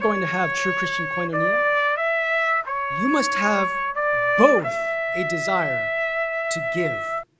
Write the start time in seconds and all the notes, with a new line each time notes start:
0.00 C#5
1.32 D5
1.96 E5
2.66 C#5
3.95 D5
4.63 E5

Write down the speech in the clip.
going to have true Christian koinonia, you must have both a desire to give